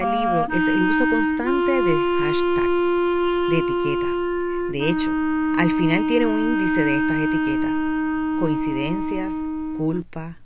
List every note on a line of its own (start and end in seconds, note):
0.00 0.48 A#3
0.48 1.42 D#4
1.42 4.76 F4
4.76 10.00 D#4